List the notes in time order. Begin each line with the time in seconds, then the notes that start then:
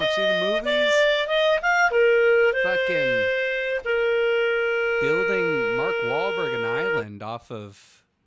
0.00 D#5
0.64 D5
1.27 D#5
1.62 F5
1.91 A#4
2.53 C5
3.84 A#4